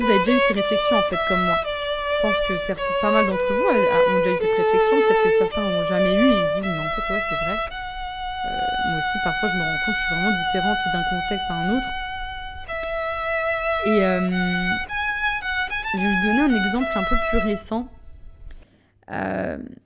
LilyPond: \new Staff \with { instrumentName = "violin" } { \time 4/4 \tempo 4 = 109 b'8 cis''8 d''4 e''4 d''4~ | d''4 cis''4 b'2 | a'2 d''2 | e''2 fis''2~ |
fis''1~ | fis''2. e''4~ | e''2 fis''4 gis''4 | fis''8 gis''16 a''16 gis''4 fis''8 e''4. | }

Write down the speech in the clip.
vous avez déjà eu ces réflexions, en fait, comme moi? Je pense que certes, pas mal d'entre vous ont déjà eu cette réflexion. Peut-être que certains n'ont jamais eu. Ils se disent, mais en fait, ouais, c'est vrai. Euh, moi aussi, parfois, je me rends compte que je suis vraiment différente d'un contexte à un autre. Et euh, je vais vous donner un exemple un peu plus récent. Euh,